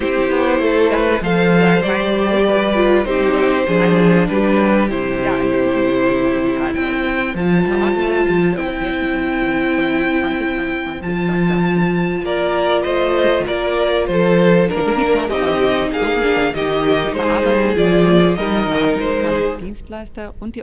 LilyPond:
<<
  \new Staff \with { instrumentName = "violin" } { \time 4/4 \tempo 4 = 98 c''2 f''4 d''4~ | d''4 c''2 b'4 | c''2. g''4 | a''2 g''2~ |
g''2 a''2 | d''4 dis''4 d''4 c''4 | ais'4 dis''4 f''4 dis''4 | c''4 d''4 dis''4 c''4 | }
  \new Staff \with { instrumentName = "violin" } { \time 4/4 g'4 a'8 b'8 c''2 | b'4 g'4 gis'4 g'4~ | g'2. c''4~ | c''1~ |
c''1 | ais'4 c''4 ais'4 a'4 | ais'4 g'4 gis'4 g'4 | gis'2 ais'4. gis'8 | }
  \new Staff \with { instrumentName = "viola" } { \time 4/4 e'2 a'4 g'4~ | g'8 f'8 dis'4 d'2 | e'1 | f'2 e'2~ |
e'2 f'2~ | f'1 | d'4 dis'4. d'8 dis'4~ | dis'4 f'4 dis'2 | }
  \new Staff \with { instrumentName = "cello" } { \time 4/4 c'8 b8 a4 f4 g4~ | g4 c'4 f4 g4 | c2. c'4 | f8 g8 a8 f8 c'2~ |
c'2 f2 | ais4 a4 ais4 f4 | ais4 c'4 ais4 dis4 | gis8 g8 f4 g8 dis8 gis4 | }
>>